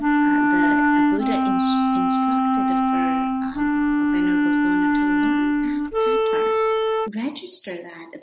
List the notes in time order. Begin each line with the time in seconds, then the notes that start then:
0.00 D4
1.18 C4
3.53 D4
5.91 A4